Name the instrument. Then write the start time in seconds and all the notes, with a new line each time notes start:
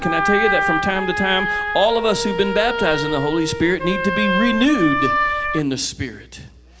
oboe
0.00 G4
0.94 G#4
1.88 A#4
3.79 C5
4.67 D5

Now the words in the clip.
Can I tell you that from time to time, all of us who've been baptized in the Holy Spirit need to be renewed in the Spirit?